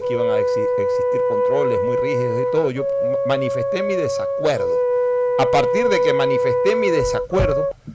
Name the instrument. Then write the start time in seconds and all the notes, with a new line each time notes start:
horn
0.00 B4
2.75 C#5
4.56 B4
7.30 C#5